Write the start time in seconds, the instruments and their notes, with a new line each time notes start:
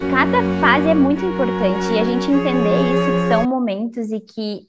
0.00 cello F#2, viola A#3, violin C#4 F#4
1.12 cello F#3, viola C#4, violin F#4 A#4
2.31 cello F3, violin G#4 C#5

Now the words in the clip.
Cada fase é muito importante e a gente entender isso, que são momentos e que